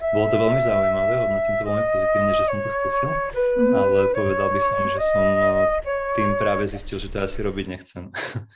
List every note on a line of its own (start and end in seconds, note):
0.00 1.65 E5
1.65 2.47 D#5
2.47 3.31 C#5
3.34 4.14 B4
4.14 4.97 C#5
4.97 5.81 D#5
5.84 6.67 C#5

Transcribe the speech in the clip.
Bolo to veľmi zaujímavé, hodnotím to veľmi pozitívne, že som to skúsil, mm-hmm. ale povedal by som, že som e, tým práve zistil, že to asi robiť nechcem.